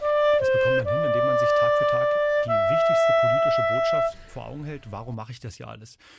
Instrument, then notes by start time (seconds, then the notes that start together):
clarinet
0.00 D5
0.40 C5
0.84 D5
2.47 E5